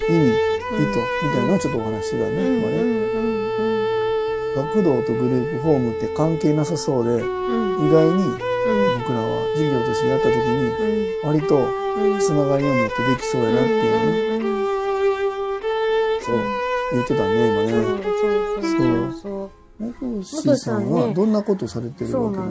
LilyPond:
\new Staff \with { instrumentName = "violin" } { \time 4/4 \tempo 4 = 100 a'4 b'2 a'4~ | a'1~ | a'1 | fis'2 b'4 a'4~ |
a'2. g'4~ | g'4 c''8 b'8 a'2 | g'2 a'4 b'4~ | b'8 a'4 gis'16 fis'16 gis'4 e'4 | }